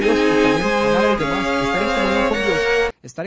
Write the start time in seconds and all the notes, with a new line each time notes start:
0.00 C4 D#4 G#4 G#5
0.59 G#3 G#4 C5
1.18 C#4 C#5 F5
1.77 C4
2.31 A#3 A#4 F#5